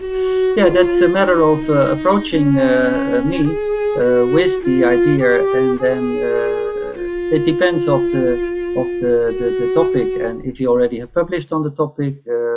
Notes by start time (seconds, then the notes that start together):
0.00 F#4
0.58 F4
1.18 D#4
2.30 C#4
3.44 G#4
4.03 F#4
4.62 F4
5.19 G4
5.78 G#4
6.95 F4
9.26 F#4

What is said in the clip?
Yeah, that's a matter of uh, approaching uh, uh me uh, with the idea, and then uh, it depends of the of the, the, the topic, and if you already have published on the topic,